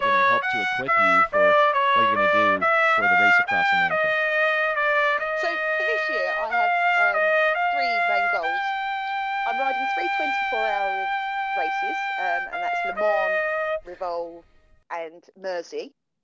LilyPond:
\new Staff \with { instrumentName = "trumpet" } { \time 4/4 \tempo 4 = 139 cis''4 fis''4 e''4 d''4 | cis''4 d''4 e''4 f''4 | g''4 dis''2 d''4 | dis''2. f''4~ |
f''8 dis''4 f''2 g''8~ | g''1~ | g''1~ | g''4 f''4 dis''2 | }